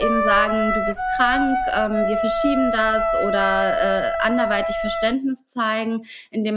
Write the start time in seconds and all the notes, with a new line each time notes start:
0.00 D5
0.46 E5
0.95 F#5
1.88 E5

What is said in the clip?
eben sagen, du bist krank, ähm, wir verschieben das oder äh, anderweitig Verständnis zeigen, indem